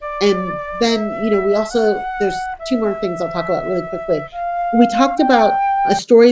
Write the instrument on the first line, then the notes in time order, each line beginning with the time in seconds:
flute
0.00 D5
0.87 E5
1.69 F#5
2.59 E5
4.31 F5
5.16 G5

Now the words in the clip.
And then, you know, we also, there's two more things I'll talk about really quickly. We talked about a story